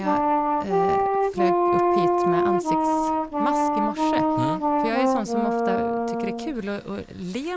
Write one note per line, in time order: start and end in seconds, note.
0.00 0.65 D4
0.66 1.31 G4
1.33 2.61 F4
2.61 3.26 D#4
3.28 3.94 D4
3.94 4.58 D#4
4.58 4.91 D4
4.91 5.23 C4
5.23 6.53 A#3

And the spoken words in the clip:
jag eh, flög upp hit med ansiktsmask i morse. Mm. För jag är sån som ofta tycker det är kul att, att le